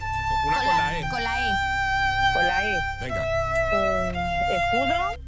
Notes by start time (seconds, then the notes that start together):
0.00 A5
1.02 G5
3.09 E5
4.13 F5